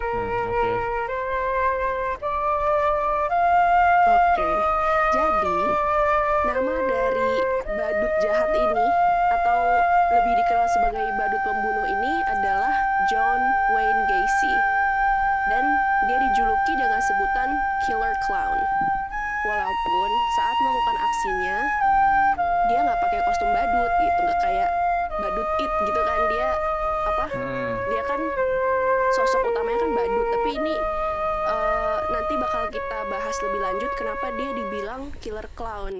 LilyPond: \new Staff \with { instrumentName = "flute" } { \time 4/4 \tempo 4 = 55 ais'4 c''4 d''4 f''4 | dis''4 d''4 c''4 dis''4 | f''2 g''2~ | g''1~ |
g''4. gis''8 ais''4. gis''8 | g''8 f''2~ f''8 dis''4~ | dis''4 cis''4 c''4 ais'4 | dis''2 cis''2 | }